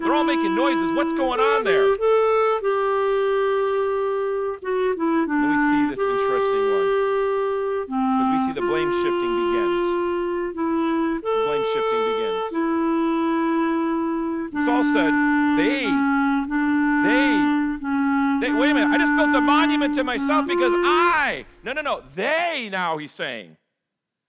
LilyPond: \new Staff \with { instrumentName = "clarinet" } { \time 4/4 \tempo 4 = 91 e'2 a'8 g'8 a'4 | g'2. fis'8 e'8 | d'4 g'2. | c'4 f'2. |
e'4 a'2 e'4~ | e'2 d'2 | cis'4 d'2 cis'4 | d'2~ d'8 cis'8 f'4 | }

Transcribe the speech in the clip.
They're all making noises. What's going on there? And then we see this interesting one because we see the blame shifting begins. The blame shifting begins. And Saul said, They, they, they, wait a minute, I just built a monument to myself because I, no, no, no, they now, he's saying.